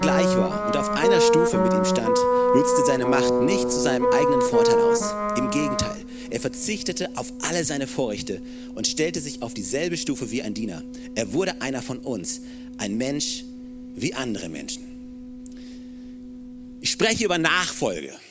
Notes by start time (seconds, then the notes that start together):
0.00 F#3
0.49 G#3
1.00 A#3
1.51 F#3
2.03 B3
3.00 B2
3.99 B3
4.50 A#3
4.99 G#3
5.97 B3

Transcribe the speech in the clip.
gleich war und auf einer Stufe mit ihm stand, nutzte seine Macht nicht zu seinem eigenen Vorteil aus. Im Gegenteil, er verzichtete auf alle seine Vorrechte und stellte sich auf dieselbe Stufe wie ein Diener. Er wurde einer von uns, ein Mensch wie andere Menschen. Ich spreche über Nachfolge.